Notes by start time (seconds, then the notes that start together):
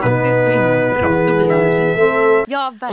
0.00 B2 B3 D#4 B4
1.01 E3 G#4
1.48 E5
1.95 A3 C4 A4